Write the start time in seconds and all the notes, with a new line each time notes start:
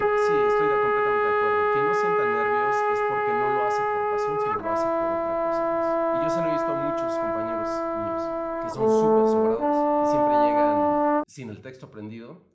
0.00 G#4
4.58 E4
8.75 A3
9.58 D4